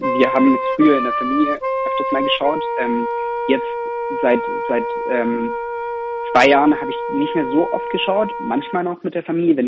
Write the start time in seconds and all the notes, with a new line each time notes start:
0.01 C5
0.78 D5
1.60 C5
2.41 A#4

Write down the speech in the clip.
Wir haben es früher in der Familie öfters mal geschaut. Ähm, jetzt seit seit ähm, zwei Jahren habe ich nicht mehr so oft geschaut, manchmal noch mit der Familie, wenn